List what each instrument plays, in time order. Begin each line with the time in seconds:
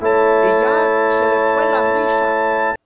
0.00 tuba A3, trombone E4, horn C#5, trumpet A5